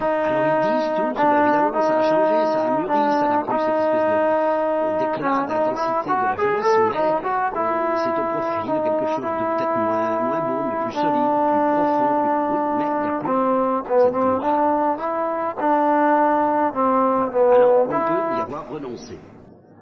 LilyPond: \new Staff \with { instrumentName = "trombone" } { \time 4/4 \tempo 4 = 104 dis'2 d'4 dis'4~ | dis'4 d'4 dis'2~ | dis'4 cis'8 dis'8 e'8 fis'8 gis'8 a'8 | dis'8 fis'8 e'2 dis'4 |
e'2. d'4~ | d'2. c'4 | b8 c'8 d'4 e'4 d'4~ | d'4 c'4 b4 e'4 | }